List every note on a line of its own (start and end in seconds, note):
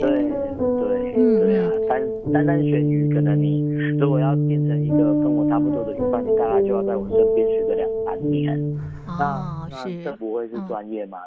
0.00 0.28 D4
0.29 0.57 C#4
0.58 1.13 B3
1.13 2.24 A3
2.26 4.88 D3
4.88 5.69 D4
5.69 5.97 C#4
5.98 6.25 B3
6.25 6.49 A3
6.49 7.05 G3
7.10 8.20 A3
8.20 8.76 D3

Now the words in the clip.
对对，嗯，对啊，单单单选鱼，可能你如果要变成一个跟我差不多的鱼贩，你大概就要在我身边学个两三年。哦，那是这不会是专业吗？